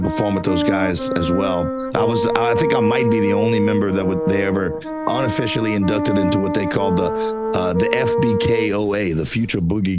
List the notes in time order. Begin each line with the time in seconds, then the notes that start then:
0.00 D#4
0.44 D4
0.96 C4
1.94 A#3
3.84 D#3
4.83 D#4
5.79 D4
6.75 A3
7.72 A#3